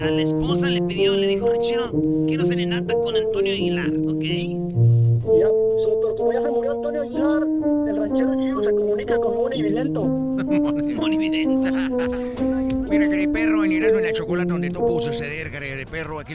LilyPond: \new Staff \with { instrumentName = "tuba" } { \time 4/4 \tempo 4 = 126 dis4 f4 g4 ais4 | dis4 f4 ais8 a8 g8 f8 | dis4 f4 ais,4 a4~ | a4 ais2 dis'4 |
d'4 c'4 gis4 ais4 | dis4 c'4 d'4 dis'4 | c'4 b4 c'4 d'4 | dis'4 a4 f4 ais4 | }